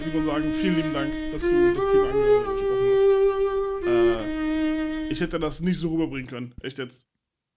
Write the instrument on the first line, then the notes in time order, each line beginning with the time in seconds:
viola
0.00 D#4
1.41 F4
1.76 G4
2.09 G#4
2.44 G4
3.82 F4
4.19 D#4